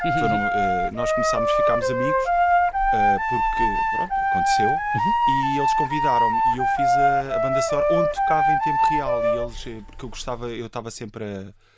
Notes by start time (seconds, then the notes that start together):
0.00 F5
0.95 D#5
1.35 D5
1.81 C5
2.25 F5
2.73 G5
3.17 A5
4.09 G5
4.76 G#5
4.98 A#5
5.42 A5
5.89 A#5
6.33 A5
6.58 G5
6.76 F5
7.27 E5
7.68 D5
8.15 G5
8.59 A5
9.05 D5